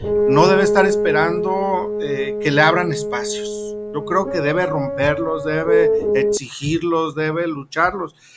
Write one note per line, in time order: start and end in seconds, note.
0.02 4.24 G#3
4.24 5.65 C#4
5.65 6.00 A3
6.01 6.36 G#3